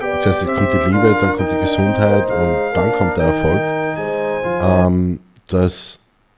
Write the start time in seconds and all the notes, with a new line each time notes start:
0.00 B3 G4 D5 G5
0.45 C4 C5 E5
0.91 D4 F4 A#4 F5
1.38 D#4 G5
1.61 D4
1.81 C4 C5
2.05 A#3
2.29 G#3 F5
2.71 A#3 D4 A#4
3.19 D#3 D#4 G5
3.96 G#3 C5 G#5
4.43 F3 F4
4.64 D#4